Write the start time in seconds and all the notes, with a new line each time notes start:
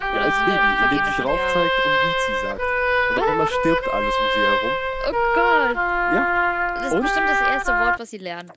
0.00 G4
1.26 C5
2.58 B4
3.20 A4
3.50 B4
3.81 C5
5.12 A#4
5.74 F4
7.01 G4
7.65 F4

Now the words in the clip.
Ja, als Baby, indem sie drauf Jahre? zeigt und Mizi sagt. Und auf einmal stirbt alles um sie herum. Oh Gott. Ja. Das ist Und? bestimmt das erste Wort, was sie lernen.